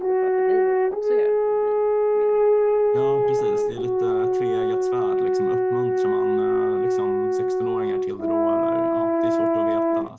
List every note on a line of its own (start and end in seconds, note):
0.00 0.92 F#4
0.92 3.73 G#4
3.76 8.19 F#4
8.19 10.06 E4